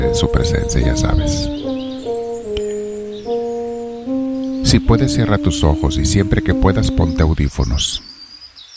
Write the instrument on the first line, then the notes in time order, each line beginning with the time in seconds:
tuba
0.00 A#3
0.81 D#4
1.19 D4
1.63 C4
2.05 A#3
2.43 G#3
3.25 A#3
4.05 C4
4.86 D4
5.66 D#4
6.48 C4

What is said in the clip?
de su presencia, ya sabes. Si puedes, cierra tus ojos y siempre que puedas ponte audífonos.